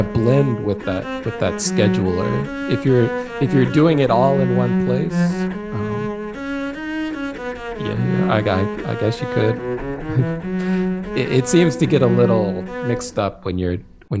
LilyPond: \new Staff \with { instrumentName = "cello" } { \time 4/4 \tempo 4 = 147 gis2 cis'8 c'8 ais8 gis8 | fis4 gis4 cis'4 b4 | ais8 fis8 cis'8 cis8 fis2~ | fis8 f8 fis8 gis2 cis'8~ |
cis'8 dis'4 cis'8 b8 ais8 gis8 fis8~ | fis8 gis4 ais4 b4 b,8 | cis8 dis8 e8 fis4. gis8 ais8 | b4 fis2 b4 | }